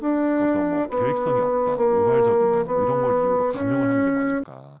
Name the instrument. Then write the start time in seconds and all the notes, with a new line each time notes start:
bassoon
0.00 D4
0.89 B3
1.77 A#3
2.66 B3
3.53 C#4